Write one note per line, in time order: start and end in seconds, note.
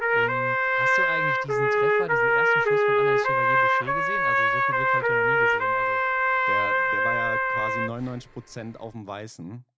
0.00 0.28 A#4
0.28 1.46 C5
1.48 2.07 G#4
2.08 2.66 A#4
2.66 3.24 G#4
3.24 3.83 C5
3.86 4.72 C#5
4.72 5.01 C5
5.02 5.59 A#4
5.59 7.95 C5